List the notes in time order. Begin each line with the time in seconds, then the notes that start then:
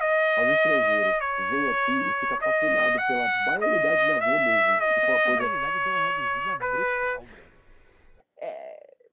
0.00 D#5
1.20 C#5
2.41 D#5
2.97 F#5
3.60 D#5
4.20 E5
4.80 D#5
5.39 C#5
6.60 B4